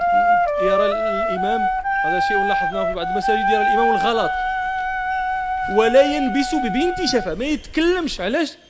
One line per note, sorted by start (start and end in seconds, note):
0.00 0.46 F5
0.46 0.90 D5
0.90 1.35 E5
1.35 1.81 F#5
1.83 2.71 G5
2.71 2.94 E5
2.99 3.21 F#5
3.21 4.11 G5
4.11 7.32 F#5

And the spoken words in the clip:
يرى الإمام هذا شيء لاحظناه في بعض المساجد يرى الإمام الغلط. ولا ينبس ببنت شفا ما يتكلمش علاش؟